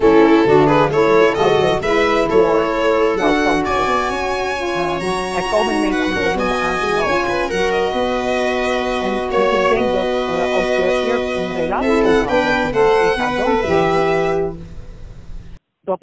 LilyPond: <<
  \new Staff \with { instrumentName = "violin" } { \time 4/4 \tempo 4 = 132 a'4. b'8 cis''4 dis''4 | e''4 cis''2 fis''4 | gis''2. ais''4~ | ais''4 fis''4 gis''2~ |
gis''8 fis''8 dis''2.~ | dis''8 cis''4 dis''2~ dis''8~ | dis''2 e''8 fis''8 g''4 | fis''2 e''2 | }
  \new Staff \with { instrumentName = "viola" } { \time 4/4 e'4 fis'8 gis'8 a'2 | b'4 a'2. | d''4 cis''2.~ | cis''4 b'8 ais'8 dis''4. cis''8 |
b'8 ais'4 b'2~ b'8~ | b'8 cis''4 b'2~ b'8~ | b'2 a'4 b'4 | c''4 b'2. | }
  \new Staff \with { instrumentName = "saxophone" } { \time 4/4 cis'4 d'4 e'4 fis'4 | e'2. fis'4~ | fis'2 f'4 fis'4~ | fis'2.~ fis'8 f'8~ |
f'8 fis'2.~ fis'8~ | fis'1~ | fis'2 e'4 d'4 | a'4 b'8 a'8 g'2 | }
  \new Staff \with { instrumentName = "tuba" } { \time 4/4 a4 d4 a4 gis8 fis8 | gis4 a2 d'4 | cis'8 b8 cis'2 fis4 | fis'8 dis'4 cis'8 b4 gis8 cis'8~ |
cis'8 fis4 b2~ b8~ | b8 ais4 b2~ b8~ | b2 c'4 b4 | a4 b4 e2 | }
>>